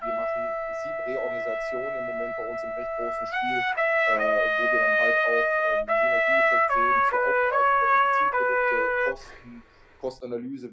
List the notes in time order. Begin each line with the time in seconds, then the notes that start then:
0.00 E5
3.32 F#5
3.77 E5
4.18 D#5
5.87 E5
6.69 C#5
7.12 B4
7.51 C#5
8.33 B4